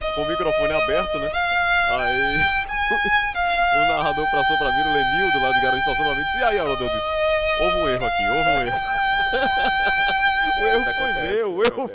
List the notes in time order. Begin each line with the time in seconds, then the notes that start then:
0.01 D#5
1.33 F5
1.98 G5
2.68 G#5
3.34 F5
4.00 G5
6.65 D#5
8.01 F5
8.65 G5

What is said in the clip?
com o microfone aberto, né? Aí o narrador passou pra mim, o Lenildo lá de Garanhuns passou pra mim e disse: E aí, Haroldo? Eu disse: Houve um erro aqui, houve um erro. o erro isso foi acontece, meu, o erro acontece.